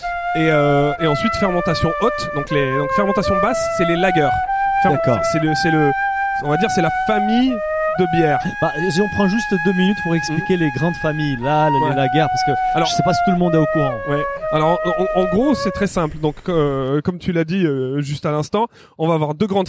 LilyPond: \new Staff \with { instrumentName = "flute" } { \time 4/4 \tempo 4 = 121 f''2 e''4 d''4~ | d''4 c''4. d''8 e''4 | fis''4 g''4 e''4 g''4~ | g''4 fis''2 dis''4 |
fis''4 gis''2.~ | gis''2. ais''4 | fis''2 f''4 dis''4 | cis''4 dis''2 cis''4 | }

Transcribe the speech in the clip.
Et, euh, et ensuite fermentation haute, donc les donc fermentation basse, c'est les lagers. Ferm-. C'est le c'est le on va dire c'est la famille de bière. bah, Si on prend juste deux minutes pour expliquer les grandes familles, là, Mhm. Ouais. la guerre, parce que Alors- je sais pas si tout le monde est au courant. Ouais. Alors en, en gros, c'est très simple. Donc euh, comme tu l'as dit euh, juste à l'instant, on va avoir deux grandes